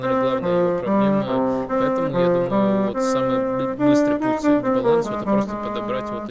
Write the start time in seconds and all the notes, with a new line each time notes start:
0.02 C4
0.41 F3
0.85 G3
1.25 C3
1.68 C4
2.12 F3
2.49 G3
2.93 C4
3.78 D4
4.20 D#4
4.42 D4
4.62 C4
4.82 A#3
5.03 G#3
5.24 G3
5.46 G#3